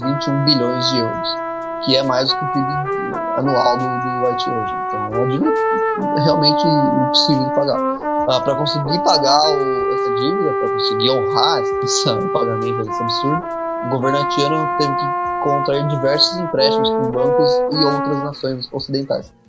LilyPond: \new Staff \with { instrumentName = "trombone" } { \time 4/4 \tempo 4 = 105 e'1 | fis'4 g'8 e'8 fis'2~ | fis'4 g'8 a'4 d'4.~ | d'4. c'8 d'8 e'4 d'8~ |
d'8 g'2.~ g'8~ | g'2~ g'8 f'4 e'8~ | e'8 f'2. e'8~ | e'4 a4 b4 cis'4 | }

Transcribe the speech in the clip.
21 bilhões de euros, que é mais do que o PIB anual do, do Haiti hoje. Então, é uma dívida realmente impossível de pagar. Ah, para conseguir pagar o, essa dívida, para conseguir honrar essa, o pagamento desse absurdo, o governo haitiano teve que contrair diversos empréstimos com bancos e outras nações ocidentais.